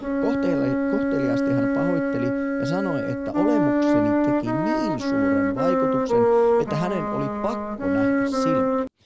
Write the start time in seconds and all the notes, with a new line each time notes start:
0.00 C#4
3.32 D4
4.44 D#4
4.98 C#4
5.55 C4
6.08 A#3
6.66 G#3
7.78 C#4
8.30 C4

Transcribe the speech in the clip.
Kohteli, kohteliaasti hän pahoitteli ja sanoi, että olemukseni teki niin suuren vaikutuksen, että hänen oli pakko nähdä silmäni.